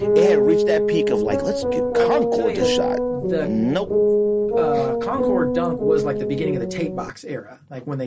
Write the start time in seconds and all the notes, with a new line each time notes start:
0.00 G#3
1.29 C#4
1.62 B3
1.91 A#3
2.59 B3
3.22 F#3
3.89 G#3
4.50 A#3
5.17 B3
5.79 G#3
6.42 F#3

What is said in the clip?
It had reached that peak of like, let's give Concord a shot. the- nope. uh, Concord Dunk was like the beginning of the tape box era, like when they